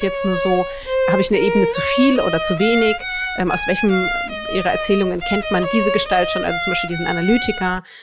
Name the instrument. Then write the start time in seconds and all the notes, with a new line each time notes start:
violin
0.00 C#5
0.85 C5
1.32 A#4
1.73 C#5
2.15 D#5
2.58 F5
2.99 F#5
3.47 G#5
3.89 F5
4.29 D#5
5.20 F5
5.42 D#5
5.63 C#5
6.05 D#5
6.47 F5
6.89 F#5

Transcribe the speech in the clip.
jetzt nur so? Habe ich eine Ebene zu viel oder zu wenig? Ähm, aus welchem äh, ihrer Erzählungen kennt man diese Gestalt schon? Also zum Beispiel diesen Analytiker.